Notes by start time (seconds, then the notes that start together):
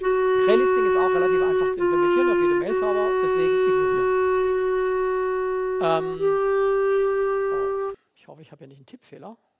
0.00 F#4
1.76 F4
2.66 F#4
6.18 G4